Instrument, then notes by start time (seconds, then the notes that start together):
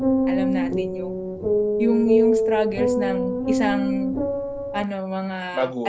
tuba
0.00 C4
0.71 F#3
1.42 G#3
2.06 A3
2.76 B3
3.45 C4
4.16 C#4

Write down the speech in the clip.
alam natin yung yung yung struggles ng isang ano mga Magulang.